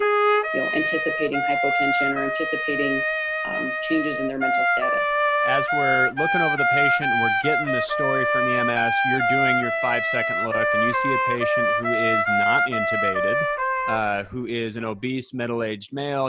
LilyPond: \new Staff \with { instrumentName = "trumpet" } { \time 4/4 \tempo 4 = 137 gis'4 dis''2 f''4~ | f''4 dis''2.~ | dis''2 f''4 d''4~ | d''4 f''4 g''4 f''4 |
g''4 f''8 dis''8 d''2 | g''4 f''4 e''2 | d''4 c''4 d''4 e''4 | f''4 e''4 d''4 c''4 | }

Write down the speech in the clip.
you know anticipating hypotension or anticipating um, changes in their mental status. As we're looking over the patient and we're getting the story from EMS, you're doing your five second look and you see a patient who is not intubated, uh, who is an obese middle aged male.